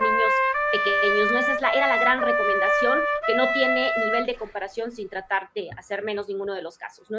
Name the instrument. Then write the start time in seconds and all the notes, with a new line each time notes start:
trumpet
0.00 C5
0.54 D5
1.62 E5
2.17 D5
3.22 E5